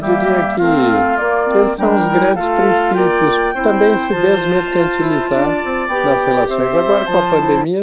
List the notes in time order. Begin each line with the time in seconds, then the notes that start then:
0.00 G3 A#3 G4 E5
0.58 A3 C4 F4 F5
1.17 A#3 D5
1.46 C4
1.77 G3 D4 A#4 G5
2.06 E4
2.35 A3 F4 A4 F5
2.93 A#3 D5 G5
3.53 C4 E4 C5
4.11 F3 F4 A5
4.72 F4
5.00 E4
5.30 D4 D5
5.64 C4
5.87 B3 G4 G5
6.48 C4 C5 E5
7.06 F3 F4 A5
7.37 E4